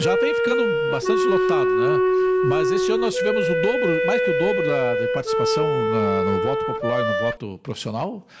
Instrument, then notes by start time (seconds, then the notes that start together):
clarinet
0.00 A#4
1.02 F#4
3.12 B4
5.25 A4
6.80 D5